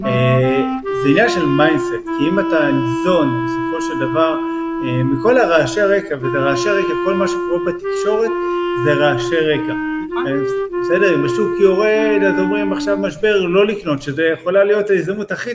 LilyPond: \new Staff \with { instrumentName = "clarinet" } { \time 4/4 \tempo 4 = 146 a4 c'4 g'4 f'4~ | f'4 e'2.~ | e'1~ | e'2. f'4~ |
f'2. g'4 | f'2. dis'4~ | dis'8 f'8 g'4 f'2~ | f'4 d'2. | }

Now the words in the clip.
אה, זה עניין של mindset, כי אם אתה ניזון בסופו של דבר אה, מכל הרעשי רקע, וזה רעשי רקע, כל מה שקורה בתקשורת זה רעשי רקע. נכון. אה, בסדר, אם השוק יורד, אז אומרים עכשיו משבר לא לקנות, שזה יכולה להיות ההזדמנות הכי